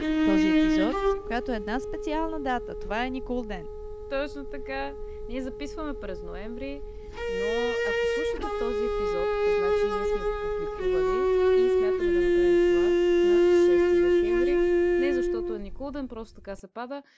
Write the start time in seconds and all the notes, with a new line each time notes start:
0.00 D#4
0.91 G4
1.18 G#4
7.17 A#4
8.42 G#4
10.78 F#4
11.98 F4